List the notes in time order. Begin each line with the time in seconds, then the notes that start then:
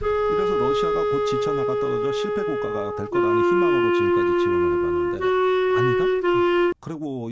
0.01 G#4
3.11 F4
5.18 F#4
6.22 F4